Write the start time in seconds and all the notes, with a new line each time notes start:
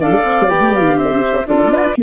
0.00 D4 A4 D5 F5
0.24 C4
0.47 B3 G4 G5
0.74 F5
0.95 C4 C5 E5
1.45 D4 F4 A4 D5
1.71 B4